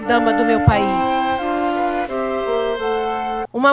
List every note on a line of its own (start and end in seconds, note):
0.00 0.69 D4
0.00 0.70 D4
0.00 0.68 A4
0.00 0.71 F5
0.68 1.38 C4
0.68 1.38 E4
0.68 1.72 C5
0.68 1.38 G5
1.38 2.07 D4
1.38 2.07 F4
1.38 2.07 F5
1.75 2.08 B4
2.07 2.42 C4
2.07 2.76 G4
2.07 3.45 C5
2.07 2.77 E5
2.45 2.78 A#3
2.76 3.45 A3
2.76 3.45 A4
2.76 3.45 F#5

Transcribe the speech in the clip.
dama do meu país. Uma